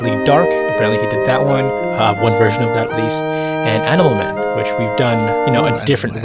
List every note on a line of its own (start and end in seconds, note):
0.00 0.37 C4
0.00 2.16 D#4
0.00 0.73 G4
0.00 1.45 D#5
0.39 0.73 A#3
0.73 1.09 G#3
0.73 2.19 C5
1.12 1.48 G3
1.48 1.78 G#3
1.48 2.88 F5
1.78 2.15 F3
2.16 2.88 A#3
2.16 2.88 D4
2.16 4.34 A#4
2.88 3.97 D#3
2.88 5.07 D#4
2.88 4.33 G5
3.99 4.34 G3
4.34 5.06 G#3
4.34 5.06 C5
4.34 5.79 F5
5.07 5.79 A#3
5.07 5.79 D4
5.07 5.79 A#4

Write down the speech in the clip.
League Dark. Apparently, he did that one, uh, one version of that at least, and Animal Man, which we've done, you know, Ooh, a Animal different Man.